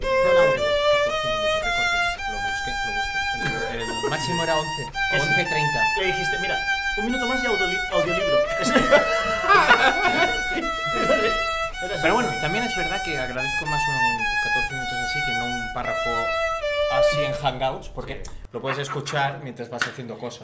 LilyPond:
\new Staff \with { instrumentName = "violin" } { \time 4/4 \tempo 4 = 110 c''4 d''4 dis''4 f''4 | g''2. ais''4~ | ais''4 g''4 a''4 g''4~ | g''4 fis''4. d''16 e''16 d''8 e''8~ |
e''4. fis''2 e''8~ | e''4. fis''2~ fis''8~ | fis''8 gis''8 a''4 gis''4 fis''4~ | fis''4 e''4. d''4. | }